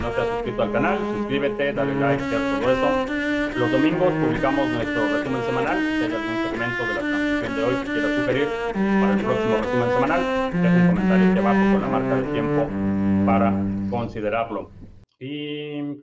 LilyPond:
\new Staff \with { instrumentName = "cello" } { \time 4/4 \tempo 4 = 137 ais4 gis2. | cis4 cis'4 c'4 d'4 | dis'4 dis4 dis'4 d'4 | ais4 dis'4 e'4 f'4 |
d'4 cis'4 d'4 ais4 | g4 a4 b4 c'4 | f4 fis4 g4 c4 | d4 g,2. | }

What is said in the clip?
no te has suscrito al canal, suscríbete, dale like, share, todo eso. Los domingos publicamos nuestro resumen semanal. Si hay algún segmento de la transmisión de hoy que quieras sugerir, para el próximo resumen semanal. Dejo un comentario aquí abajo con la marca de tiempo para considerarlo. Y